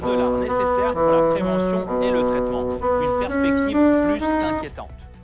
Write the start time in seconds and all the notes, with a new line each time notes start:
0.01 B2
0.47 B3
0.93 E3
1.38 F#3
1.85 B2
2.80 B3
3.27 C#4
3.72 D4
4.19 D#4